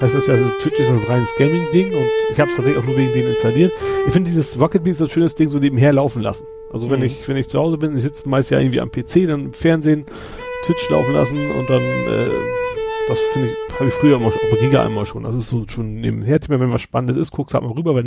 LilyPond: \new Staff \with { instrumentName = "violin" } { \time 4/4 \tempo 4 = 127 g'4. a'8 ais'2 | a'4 f'8 g'8 a'2 | g'4 a'2.~ | a'1~ |
a'1~ | a'2 b'2 | c''2 b'4 a'4~ | a'4 b'4 a'2 | }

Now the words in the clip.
Heißt das ja, das ist, Twitch ist das ein reines Gaming-Ding und ich habe es tatsächlich auch nur wegen denen installiert. Ich finde dieses Rocket Beans ein schönes Ding so nebenher laufen lassen. Also wenn Mhm. ich, wenn ich zu Hause bin, ich sitze meist ja irgendwie am PC, dann im Fernsehen Twitch laufen lassen und dann, äh, das finde ich, habe ich früher immer schon, aber Giga immer schon. Das ist so schon nebenher, Thema, wenn was Spannendes ist, guckst halt mal rüber, wenn